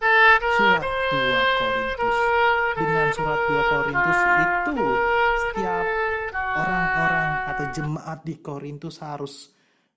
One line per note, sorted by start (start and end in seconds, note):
0.01 0.40 A4
0.40 0.80 A#4
0.81 1.97 C5
1.97 2.75 A#4
2.75 3.15 A4
3.16 3.93 A#4
3.93 4.72 F4
4.76 5.54 A#4
5.54 6.32 A4
6.32 7.88 F#4